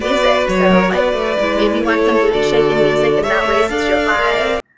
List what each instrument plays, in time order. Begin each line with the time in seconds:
0.00 cello B3, viola F#4, violin B4 D5
0.48 cello F#3, violin C#5
0.69 violin A#4
0.91 cello B3, violin B4 D5
1.13 cello A3
1.39 cello G#3, viola E4
1.82 cello A3, violin A4 C#5
2.31 cello D3, viola F#4, violin D5
3.22 cello A3, viola A4, violin C#5 E5
3.69 cello D4, violin D5 F5
4.15 cello A#3, viola A#4
4.38 cello C4